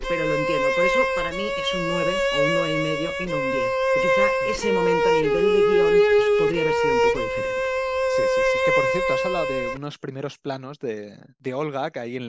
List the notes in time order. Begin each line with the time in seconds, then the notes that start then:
0.03 C5
1.31 C#5
3.27 C5
4.60 A#4
5.23 G#4
6.54 A#4
7.14 C5